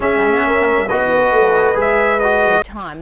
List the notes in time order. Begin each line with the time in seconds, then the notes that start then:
0.00 C#4 G#4 E5
0.47 A#4
0.86 B3 F#4 B4 D#5
1.31 A3
1.74 G#3 G#4
1.80 E5
2.19 F#4 D#5